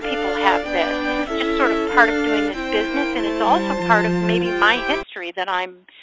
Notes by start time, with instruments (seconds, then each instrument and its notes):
0.00 cello D4, viola A4, violin D5 F5
0.63 cello B3, viola D4, violin G5
1.26 cello C#4, viola E4, violin A4 E5
1.87 viola D4, cello D4, violin F5
2.53 cello C4, viola E4, violin C5 G5
2.86 cello A#3
3.17 cello A3, violin A5
3.46 cello G3
3.77 cello F3, viola F4
4.43 cello F4, violin G5
4.73 cello E4, viola G4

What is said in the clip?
people have this. This is just sort of part of doing this business and it's also part of maybe my history that I'm